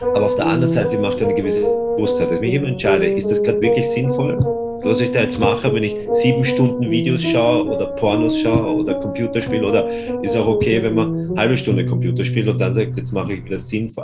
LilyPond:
\new Staff \with { instrumentName = "tuba" } { \time 4/4 \tempo 4 = 149 b4 e4 b4 ais8 gis8 | ais4 b4 fis4 g4 | gis4 ais4 b4 ais4 | b4. ais8 gis4 ais4 |
b4 e4 e'8 dis'8 cis'4 | dis'4 e'8 dis'8 cis'4. b8 | ais4 b8 ais8 gis8 fis8 e4 | fis4 b,2. | }